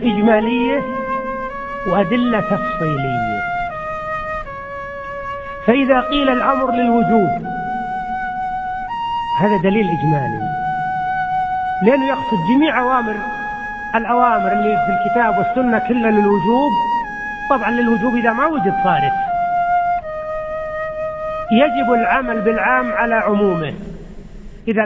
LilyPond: \new Staff \with { instrumentName = "flute" } { \time 4/4 \tempo 4 = 81 gis'8 ais'8 c''4 cis''4 dis''4 | f''4 dis''4 cis''2 | dis''4 f''4 fis''2 | ais''4 gis''4 fis''2 |
ais''4 gis''2 f''4~ | f''4 fis''8 gis''8 ais''4 gis''4~ | gis''4 g''4 f''4 dis''4~ | dis''4 f''4 dis''2 | }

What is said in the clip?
إجمالية وأدلة تفصيلية. فإذا قيل الأمر للوجوب هذا دليل إجمالي. لأنه يقصد جميع أوامر الأوامر اللي في الكتاب والسنة كلها للوجوب. طبعا للوجوب إذا ما وجد صارف يجب العمل بالعام على عمومه إذا